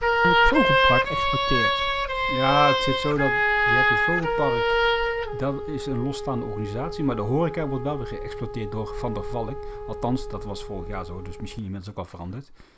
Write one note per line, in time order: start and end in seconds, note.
0.01 0.53 A#4
0.53 1.05 C5
1.05 2.08 C#5
2.08 3.13 C5
3.17 4.22 G#4
4.23 5.26 A#4
5.26 11.57 G#4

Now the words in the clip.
het vogelpark exploiteert. Ja, het zit zo dat je hebt het Vogelpark, dat is een losstaande organisatie, maar de horeca wordt wel weer geëxploiteerd door Van der Valk. Althans, dat was vorig jaar zo, dus misschien inmiddels ook al veranderd.